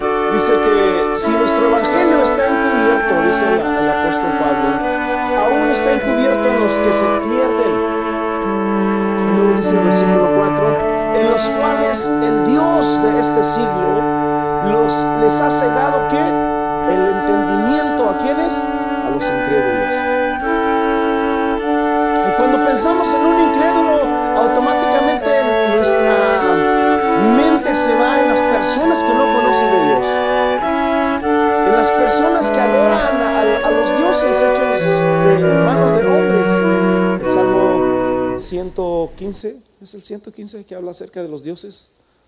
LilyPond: <<
  \new Staff \with { instrumentName = "flute" } { \time 4/4 \tempo 4 = 50 d''4 e''4 g''4 fis''4~ | fis''4 e''8 d''8 cis''2 | d''4 e''4 fis''2~ | fis''1 |
g''2 fis''4 a''4 | fis''4 e''4 fis''4 gis''4 | a''4 gis''4 fis''4 e''4 | d''4 cis''8 d''16 e''16 cis''4 b'4 | }
  \new Staff \with { instrumentName = "clarinet" } { \time 4/4 a'1 | b'2 a'2~ | a'1~ | a'1 |
b'4 a'2.~ | a'8 d''8 cis''8 b'8 a'4 b'4 | cis''4 d''8 e''8 a'4 b'8 cis''8~ | cis''8 b'4 ais'16 gis'16 ais'4 fis'4 | }
  \new Staff \with { instrumentName = "saxophone" } { \time 4/4 fis'4 e'8 d'8 e'8 cis'8 d'4~ | d'4 e'2. | d'4. cis'8 d'2~ | d'1~ |
d'4 e'4 d'4 e'4 | d'4 a'8 g'8 fis'8 e'8 d'4 | e'8 fis'4 e'8 d'4. cis'8 | d'8 fis'8 g'8 cis'8 fis'8 e'8 dis'4 | }
  \new Staff \with { instrumentName = "cello" } { \time 4/4 d'4 cis'8 b8 cis'8 a8 d'8 cis'8 | b8 a8 gis4 a4 g4 | fis8 d8 a4 d2~ | d2 d'4 cis'4 |
b4 cis'4 d'4 cis'4 | b4 a4 d'8 cis'8 b4 | a4 b8 cis'8 d'4 gis8 ais8 | b4 e4 fis4 b,4 | }
>>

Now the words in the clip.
Dice que si nuestro evangelio está encubierto, dice el apóstol Pablo, aún está encubierto en los que se pierden. Luego dice el versículo 4, en los cuales el Dios de este siglo los, les ha cegado que el entendimiento a quienes? A los incrédulos. Y cuando pensamos en un incrédulo, automáticamente nuestra mente se va en las personas que no conocen de Dios. En las personas que adoran a, los dioses hechos de manos de hombres. El Salmo 115, es el 115 que habla acerca de los dioses